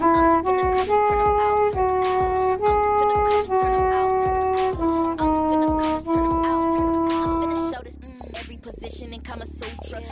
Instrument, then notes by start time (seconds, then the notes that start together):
saxophone
0.00 E4
0.42 F#4
0.86 G#4
1.71 F#4
2.58 G#4
3.44 F#4
4.75 E4
5.15 D#4
6.01 E4